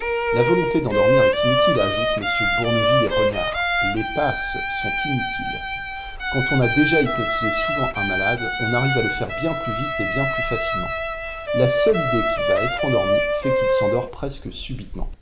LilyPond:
\new Staff \with { instrumentName = "violin" } { \time 4/4 \tempo 4 = 136 ais'2 c''4 d''4 | dis''4 f''4 d''4 c''8 dis''8 | f''4 g''2.~ | g''2 fis''4 g''4 |
e''2 g''4 fis''4~ | fis''4 e''2.~ | e''2 d''4 e''4 | d''8 e''16 f''16 d''4. c''4. | }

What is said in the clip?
La volonté d'endormir est inutile, ajoutent messieurs Bourneville et Rognard. Les passes sont inutiles. Quand on a déjà hypnotisé souvent un malade, on arrive à le faire bien plus vite et bien plus facilement. La seule idée qu'il va être endormi fait qu'il s'endort presque subitement.